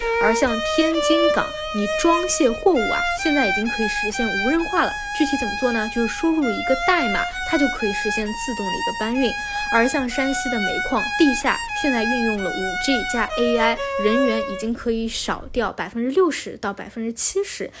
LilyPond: \new Staff \with { instrumentName = "violin" } { \time 4/4 \tempo 4 = 131 ais'4 dis''4 d''4 dis''4~ | dis''2 f''4 g''4 | gis''4 g''4 gis''2~ | gis''2 f''2 |
fis''4 gis''4 ais''2 | gis''2 fis''2 | gis''4 ais''8 gis''4. fis''4~ | fis''4 dis''4 cis''2 | }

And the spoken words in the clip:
而像天津港，你装卸货物啊，现在已经可以实现无人化了。具体怎么做呢？就是输入一个代码，它就可以实现。自动的一个搬运，而像山西的煤矿地下现在运用了五 G 加 AI，人员已经可以少掉百分之六十到百分之七十。